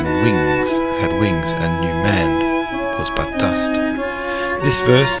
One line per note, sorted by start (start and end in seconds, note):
0.00 0.67 D#4
0.00 0.67 F#4
0.00 2.66 B4
0.00 0.65 A5
0.65 1.26 E4
0.65 3.32 E4
0.65 4.56 G#5
1.26 2.04 E3
2.08 2.70 E4
2.71 3.33 C#4
2.71 3.30 C#5
3.30 3.96 C4
3.30 3.95 D#4
3.30 3.93 D#5
3.95 4.58 C#4
3.95 4.58 F4
3.95 5.19 C#5
4.58 5.19 F#3
4.58 4.88 F#4
4.58 5.19 A#5
4.88 5.19 F4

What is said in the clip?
and wings, had wings, and knew man was but dust. This verse,